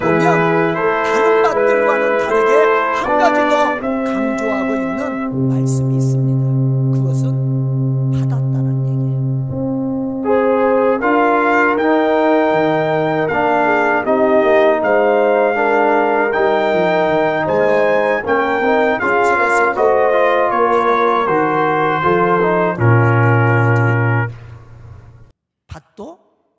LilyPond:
<<
  \new Staff \with { instrumentName = "trumpet" } { \time 4/4 \tempo 4 = 79 b'4 c''4 b'4 c''4 | d''4 e''2 dis''4~ | dis''1~ | dis''2~ dis''8 f''4 g''8~ |
g''4. f''4 dis''4 f''8~ | f''4. g''4. gis''4 | g''4 f''4 dis''4 cis''4 | c''2 ais'2 | }
  \new Staff \with { instrumentName = "horn" } { \time 4/4 gis'4 a'4 b'4 a'4 | g'1~ | g'1~ | g'4. c''4 ais'4.~ |
ais'2 gis'8 g'4 c''8~ | c''8 ais'2~ ais'8 c''4 | ais'4 gis'8 ais'8 c''4 ais'4~ | ais'4 a'4 f'2 | }
  \new Staff \with { instrumentName = "trombone" } { \time 4/4 e'1 | d'4 c'2.~ | c'1~ | c'4. gis'4 f'4 dis'8~ |
dis'4. d'4 dis'4.~ | dis'8 d'4 dis'2~ dis'8 | cis'8 dis'8 f'4 fis'8 f'4. | fis'4 f'8 dis'8 cis'2 | }
  \new Staff \with { instrumentName = "tuba" } { \time 4/4 e4 a4 gis4 a4 | b4 c'2 c4~ | c1~ | c8 c'2 d'4 dis'8~ |
dis'8 dis4 ais4 c'8 ais8 gis8~ | gis4. g8 f8 dis8 gis4 | ais8 c'8 cis'4 a4 ais4 | dis4 f4 ais,2 | }
>>